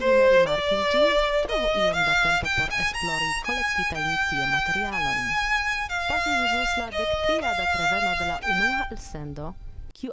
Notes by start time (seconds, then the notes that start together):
0.00 C5
0.46 D5
1.48 D#5
1.93 F5
2.44 G5
2.70 G#5
2.93 A#5
3.44 G#5
3.94 G5
4.91 G#5
5.89 F5
6.92 D#5
7.41 F5
8.41 G5